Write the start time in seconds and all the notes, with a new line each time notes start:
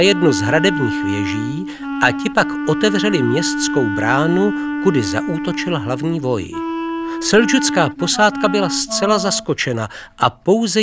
0.00 D4
1.77 C#4
2.37 D4
6.49 E4
7.35 D4
7.95 C#4
8.10 B3
8.26 C#4
8.85 A3